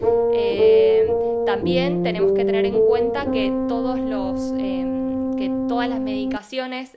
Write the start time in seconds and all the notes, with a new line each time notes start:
0.01 A#3
0.57 A3
1.07 A#3
1.62 F3
2.17 G3
2.72 A3
2.94 A#3
3.24 C4